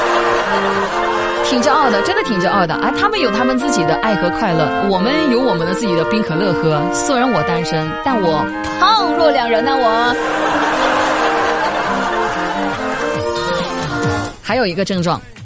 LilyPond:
<<
  \new Staff \with { instrumentName = "flute" } { \time 4/4 \tempo 4 = 134 d''4 dis''4 f''8 dis''8 d''4 | c''2 ais'4 dis''4 | f''4 g''4 f''4 dis''4 | d''8 c''8 d''4 ais'4 f''4~ |
f''4 g''8 gis''8 ais''4 gis''4 | f''4 g''2. | gis''4 g''4 f''2~ | f''8 dis''8 d''4 c''4 ais'4 | }
  \new Staff \with { instrumentName = "oboe" } { \time 4/4 ais'2 c''4. ais'8~ | ais'4 a'4 f'4 c''4 | ais'2 c''4 a'4 | ais'8 a'8 ais'4 f'4 ais'4 |
d''4 dis''4. ais'8 c''4 | ais'1 | c''4 g'4 c''8 ais'8 c''8 a'8 | ais'8 c''4 ais'4 a'8 f'4 | }
  \new Staff \with { instrumentName = "clarinet" } { \time 4/4 f'4 g'4 f'4. g'16 gis'16 | g'4 f'8 dis'8 d'4 g'4 | f'4 dis'4 c'4 f'4~ | f'8 dis'8 f'4 d'4 f'4 |
ais'2 dis'2 | d'4 dis'2.~ | dis'2~ dis'8 c'8 f'8 dis'8 | d'8 c'8 d'16 dis'16 f'4 c'8 d'4 | }
  \new Staff \with { instrumentName = "bassoon" } { \time 4/4 ais4 g4 a4 ais4 | dis4 f4 ais4 c'4 | d'4 dis'4 a4 f4 | ais2. d'4 |
ais4 dis'4 g4 gis4 | ais4 dis2 dis'8 d'8 | c'4 ais4 gis8 g8 a8 f8 | g8 a8 ais4 f4 ais,4 | }
>>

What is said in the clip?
挺骄傲的，真的挺骄傲的啊！他们有他们自己的爱和快乐，我们有我们的自己的冰可乐喝。虽然我单身，但我胖若两人呢。我还有一个症状，